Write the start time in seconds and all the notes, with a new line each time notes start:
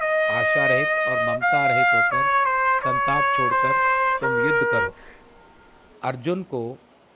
0.00 D#5
1.41 F5
2.11 C#5
2.45 C5
2.82 C#5
3.50 C5
4.22 A#4